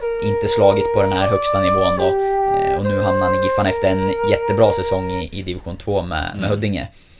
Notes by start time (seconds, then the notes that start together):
0.00 A#4
1.20 D5
1.98 G4
2.83 C5
3.64 A#4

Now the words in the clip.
inte slagit på den här högsta nivån då. Eh, Och nu hamnar han i Giffan efter en jättebra säsong i, i division 2 med, med Huddinge.